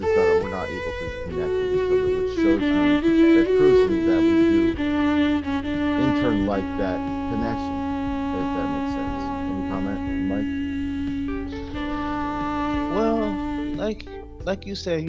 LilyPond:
\new Staff \with { instrumentName = "viola" } { \time 4/4 \tempo 4 = 138 a'4 b'2 fis'4~ | fis'4. e'8 d'4 e'4 | fis'4 e'2 d'4~ | d'8 cis'8 d'2 cis'4~ |
cis'1~ | cis'1~ | cis'2. d'4~ | d'1 | }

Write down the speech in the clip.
is that we're not able to connect with each other which shows me that proves to me that we do in turn like that connection if that makes sense any comment mike well like like you said